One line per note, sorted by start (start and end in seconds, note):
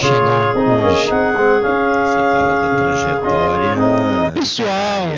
0.00 0.54 C#3
0.00 0.55 F4
0.00 4.29 G#4
0.00 0.54 C#5
0.54 0.80 C4
0.54 0.79 D#4
0.54 1.07 D#5
0.79 1.09 A#3
0.79 1.06 C#4
1.06 1.35 C4
1.06 1.32 D#4
1.06 1.62 F#5
1.35 1.62 G#3
1.35 1.60 C4
1.60 3.21 C#4
1.60 2.71 C#4
1.60 3.21 F5
2.71 3.23 C#3
3.21 3.74 C#4
3.21 3.77 F4
3.21 3.48 D#5
3.51 3.76 C#5
3.74 4.28 C4
3.74 4.30 D#4
3.74 4.30 D#5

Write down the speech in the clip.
chegar hoje? Você fala da trajetória pessoal,